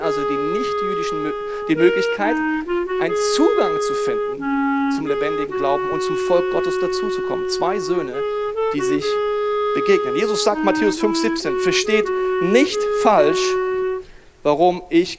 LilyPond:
\new Staff \with { instrumentName = "clarinet" } { \time 4/4 \tempo 4 = 137 gis'1 | ais'4 dis'4 f'8 fis'8 gis'4~ | gis'2 cis'4. gis'8~ | gis'8 fis'2.~ fis'8~ |
fis'2~ fis'8 gis'4 a'8 | fis'8 gis'2.~ gis'8 | dis'4 e'4 fis'4 gis'8 fis'8~ | fis'4 gis'4 fis'2 | }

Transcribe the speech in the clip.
also die Nichtjüdischen, die Möglichkeit, einen Zugang zu finden zum lebendigen Glauben und zum Volk Gottes dazuzukommen. Zwei Söhne, die sich begegnen. Jesus sagt Matthäus 5,17, versteht nicht falsch, warum ich